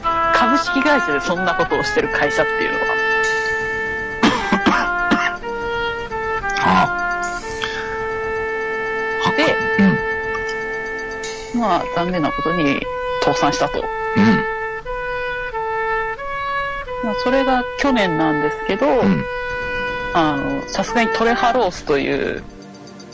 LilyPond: \new Staff \with { instrumentName = "oboe" } { \time 4/4 \tempo 4 = 89 e'4 f'4 fis'8 gis'8 a'4~ | a'2~ a'8 g'8 f'4 | ais'4 a'8 g'8 f'4 a'4~ | a'1~ |
a'4. b'8 cis''4 b'4~ | b'8 a'4. b'4 a'4 | cis''4 b'4. a'4. | b'2. a'8 g'8 | }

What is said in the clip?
株式会社でそんなことをしてる会社っていうのは。ああ。はで、うん。まあ残念なことに倒産したと。うん。まあそれが去年なんですけど、うん。あの、さすがにトレハロースという、